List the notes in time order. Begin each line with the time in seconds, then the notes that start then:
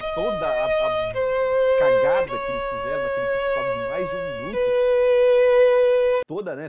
0.00 D#5
1.13 C5
2.27 C#5
4.53 B4